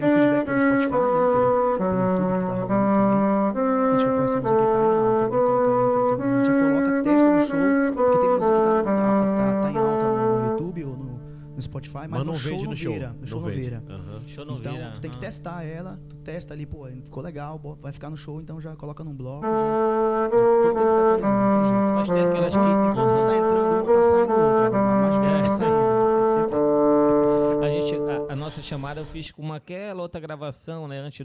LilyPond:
\new Staff \with { instrumentName = "bassoon" } { \time 4/4 \tempo 4 = 68 d'8 cis'8 b4 fis4 g4 | c'4 a4 b4 cis'4 | d'8 cis'8 b8 a8 g4 a4 | d1~ |
d1~ | d2 a4 ais8 a8 | g4 f8 g8 a4 ais8 a8 | g4 a4 d2 | }